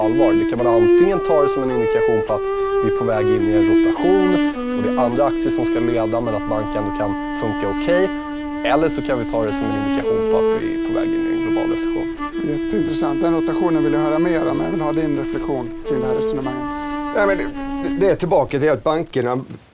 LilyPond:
\new Staff \with { instrumentName = "viola" } { \time 4/4 \tempo 4 = 106 e'4 f'4 g'4 a'4 | g'4. fis'8 e'4 d'4 | b4 e'2 d'4~ | d'1~ |
d'8. cis'4 a4 e'4~ e'16~ | e'4. d'16 e'2~ e'16~ | e'1 | a4 d'2 cis'4 | }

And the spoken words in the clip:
allvar. Det kan man antingen ta det som en indikation på att vi är på väg in i en rotation och det är andra aktier som ska leda men att banken ändå kan funka okej. Okay. Eller så kan vi ta det som en indikation på att vi är på väg in i en global recession. Jätteintressant. Den rotationen vill jag höra mer om. Jag vill ha din reflektion kring det här resonemanget. Nej, men det, det är tillbaka till att bankerna,